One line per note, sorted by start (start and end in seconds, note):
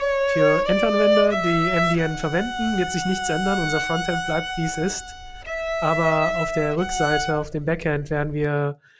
0.00 0.65 C#5
0.65 1.31 D5
1.31 1.97 E5
1.98 5.44 F#5
5.45 6.77 E5
6.77 7.43 F#5